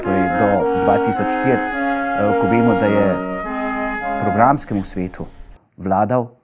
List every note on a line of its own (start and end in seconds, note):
0.00 0.28 C#4
0.00 0.28 F4
0.00 0.58 G#4
0.00 0.60 F5
0.28 0.56 C4
0.28 0.57 D#4
0.58 1.13 A#3
0.58 1.14 C#4
0.58 1.15 A#4
0.58 1.73 F#5
1.13 1.69 C4
1.13 1.71 D#4
1.13 2.28 G#4
1.71 2.26 C#4
1.71 3.41 C#4
1.71 2.84 F5
2.26 2.82 A#3
2.26 3.43 A#4
2.84 3.42 F#3
2.84 3.97 D#5
3.42 3.99 G#3
3.42 3.99 C4
3.42 4.56 G#4
3.99 4.56 C#3
3.99 4.56 G#3
3.99 4.56 F5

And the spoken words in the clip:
torej do 2004, uh, ko vemo, da je programskemu svetu vladal